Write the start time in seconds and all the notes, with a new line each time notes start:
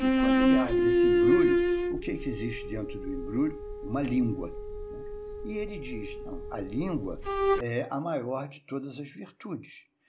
0.00 C4
0.68 F4
1.99 G#4
7.26 G4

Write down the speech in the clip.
E quando ele abre esse embrulho, o que, que existe dentro do embrulho? Uma língua. E ele diz: não, a língua é a maior de todas as virtudes,